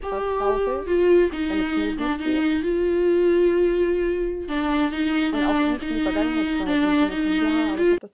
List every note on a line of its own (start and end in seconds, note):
0.02 0.86 G4
0.86 1.30 F4
1.32 1.97 D#4
1.97 2.19 D4
2.19 2.62 D#4
2.62 4.48 F4
4.48 4.91 D4
4.91 5.33 D#4
5.33 5.77 D4
5.81 6.66 D#4
6.66 7.09 D4
7.09 7.75 D#4
7.77 7.98 F4